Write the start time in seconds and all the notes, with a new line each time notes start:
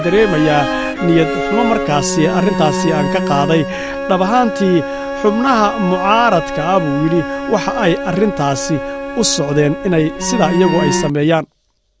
0.00 C4 D#4 D#5 G#5
0.96 C#4 G#4 C#5 F5
1.87 F#3 F#4 A#5
3.70 C#4 F4 G#5
10.16 F#3 F#4 A#5
10.63 F4